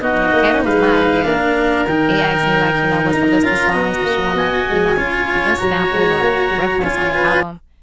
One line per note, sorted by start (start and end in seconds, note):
0.00 0.31 B3
0.00 1.24 D#4
0.00 0.64 F#4
0.00 0.62 D#5
0.32 0.63 A#3
0.64 1.24 G#3
0.64 1.26 B4
0.64 1.86 F5
1.24 1.85 A#3
1.24 1.85 D4
1.24 3.71 A#4
1.85 3.08 D#3
1.85 3.43 D#4
1.85 3.10 G5
3.11 3.43 D#4
3.11 4.35 A#5
3.43 3.74 C#4
3.43 3.72 F4
3.71 4.04 B3
3.71 4.96 F#4
3.71 4.95 D#5
4.04 4.34 A#3
4.34 4.64 B3
4.34 5.58 G#5
4.69 4.96 G#3
4.96 5.58 C#4
4.96 5.57 F4
4.96 7.12 C#5
5.57 5.91 F#3
5.57 6.81 F#4
5.57 6.82 A#5
5.91 6.20 G#3
6.20 6.50 A#3
6.50 6.81 F#3
6.82 7.43 C#4
6.82 7.43 F4
6.82 7.43 G#5
7.14 7.43 B4